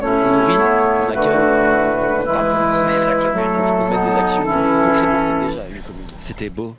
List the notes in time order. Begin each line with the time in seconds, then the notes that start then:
0.00 A3 C#4 E4 C#5
0.56 B3
1.11 D3 A3 F#4 B4
2.24 E3 G#3 E4
3.32 F#3 A3 A4
3.91 B3 D#4
4.44 E3 C#4 E4